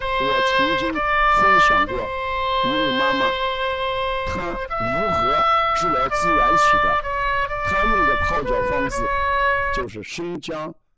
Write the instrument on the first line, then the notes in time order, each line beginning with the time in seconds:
oboe
0.00 C5
0.94 D5
1.87 C5
4.69 E5
6.10 D5
7.03 C#5
7.48 D5
8.44 B4
8.90 C#5